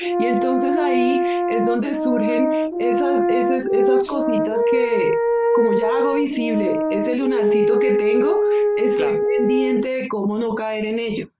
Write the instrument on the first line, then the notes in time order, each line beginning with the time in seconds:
horn
0.00 F4
1.82 D#4
2.71 F4
3.61 G4
4.06 D#4
4.50 A#4
6.30 D#4
7.19 G#4